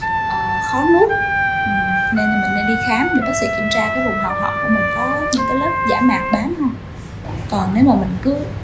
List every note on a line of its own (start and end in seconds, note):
0.00 1.07 A5
1.09 2.15 G5
2.15 3.21 F#5
3.21 4.28 E5
4.28 5.35 D5
5.37 6.44 C5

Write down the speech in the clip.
uh, khó nuốt nên mình nên đi khám để bác sĩ kiểm tra cái vùng hầu họng của mình có những cái lớp giả mạc bám không? Còn nếu mà mình cứ